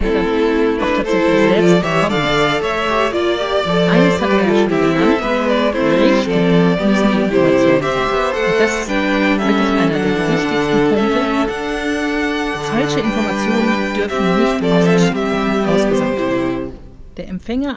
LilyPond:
<<
  \new Staff \with { instrumentName = "violin" } { \time 4/4 \tempo 4 = 115 a'4. b'8 c''4 d''8 e''8 | f''4 e''4 d''2~ | d''4 e''4. d''8 c''4 | d''2 c''4 e''4 |
fis''4 g''4 e''4 fis''4~ | fis''4 e''4 fis''2~ | fis''4 g''2 e''4 | d''8 e''16 f''16 e''4 d''8 c''4. | }
  \new Staff \with { instrumentName = "violin" } { \time 4/4 e'2 a'4. cis''8 | d''4 cis''4 d''4. c''8 | b'8 a'8 g'8 a'8 b'4 e'4 | a'4 g'2 c''4~ |
c''4 b'4 a'2~ | a'1~ | a'4 b'2 g'4 | a'4 g'2. | }
  \new Staff \with { instrumentName = "viola" } { \time 4/4 c'4. d'8 e'4 f'8 g'8 | a'4. g'8 f'8 g'8 a'4 | g'8 f'8 e'4 b4 c'4~ | c'4 b4 e'4 g'4 |
a'4 d'4 cis'4 d'4~ | d'4 cis'4 d'2~ | d'2. c'4~ | c'2 b4 e'4 | }
  \new Staff \with { instrumentName = "cello" } { \time 4/4 a2~ a8 g8 f8 e8 | d4 a4 ais4 f4 | g4 c'4 gis4 a8 g8 | f4 g4 c4 c'8 b8 |
a4 g2 fis8 e8 | d4 a4 d'2 | d4 g2 c'4 | f4 g2 c4 | }
>>